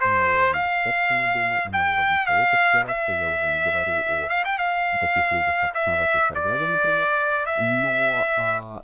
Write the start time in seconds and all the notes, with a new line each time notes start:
0.00 C5
0.53 F5
1.73 G5
2.26 F5
2.88 E5
4.29 F5
4.44 G5
4.58 F5
5.74 E5
6.34 D5
7.46 E5